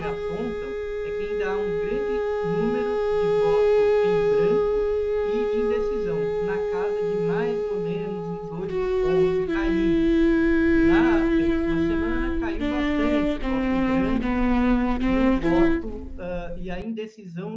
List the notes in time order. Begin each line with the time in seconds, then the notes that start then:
0.00 G#4
8.69 F#4
9.48 E4
12.59 D4
13.41 C4
14.21 B3
15.00 C4
15.42 E4